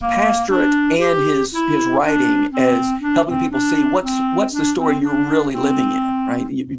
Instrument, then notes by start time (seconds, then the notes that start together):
clarinet
0.01 A#3
0.48 D4
0.97 G4
1.52 E4
2.02 D4
2.50 C4
3.00 D4
3.26 C4
3.50 D4
4.01 C4
4.51 D4
4.76 C4
5.01 D4
5.50 C4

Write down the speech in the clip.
pastorate and his his writing as helping people see what's what's the story you're really living in, right? You,